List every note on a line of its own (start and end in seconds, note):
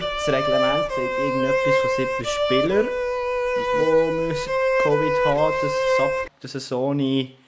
0.00 0.88 D5
0.88 2.23 C5
2.23 2.68 D5
2.69 4.47 B4
4.47 4.90 C5
4.90 5.34 B4
5.36 6.26 C5